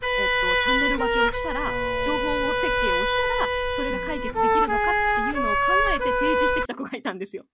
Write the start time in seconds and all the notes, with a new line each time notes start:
0.02 B4
0.98 A#4
1.32 B4
4.35 A4
4.67 G#4
5.34 C#5
5.99 B4